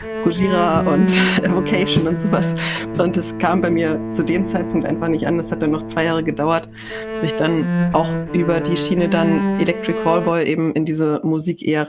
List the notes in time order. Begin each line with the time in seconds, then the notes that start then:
0.01 A3
0.35 G#3
0.69 F#3
1.37 D3
2.10 E3
2.76 A2
6.89 A3
7.57 F3
7.93 E3
8.27 D3
8.98 G3
9.66 A3